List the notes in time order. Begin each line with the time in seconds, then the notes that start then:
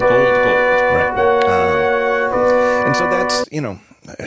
0.00 B3 F#4 B4 D5
1.15 A#3 C#5 F#5
2.31 B3 B4 D5